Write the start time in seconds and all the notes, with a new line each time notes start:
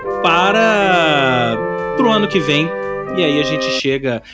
0.00 G3 F4 B4 D5
0.42 F3
0.76 E3 G4 C5 E5
1.52 F3 A4 D5
1.92 D3
2.29 G3 G4 B4
3.05 C4 C5 D#5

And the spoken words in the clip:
para pro ano que vem. E aí a gente chega.